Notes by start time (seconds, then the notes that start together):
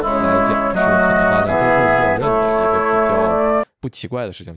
0.00 C#3 G#3 E4 C#5
0.72 F#3 A3 F#4 D#5
1.45 E3 B3 G#4 E5
2.19 A3 E4 C#5
3.28 D5